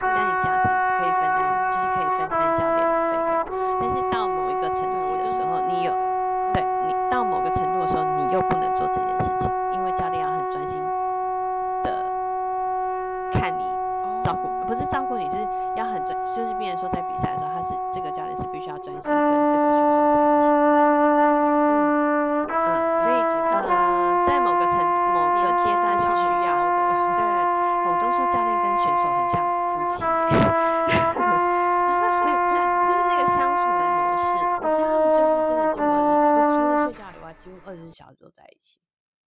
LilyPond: \new Staff \with { instrumentName = "trombone" } { \time 4/4 \tempo 4 = 52 fis'2 e'4 fis'4~ | fis'1~ | fis'1~ | fis'1~ |
fis'8 d'2. e'8~ | e'8 f'2.~ f'8~ | f'2 e'4 f'4~ | f'2 dis'4 d'4 | }